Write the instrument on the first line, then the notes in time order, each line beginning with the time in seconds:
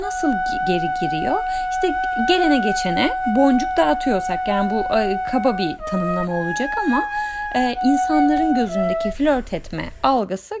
flute
0.00 F#5
5.78 D#5
6.27 G#5
7.72 F#5
8.67 E5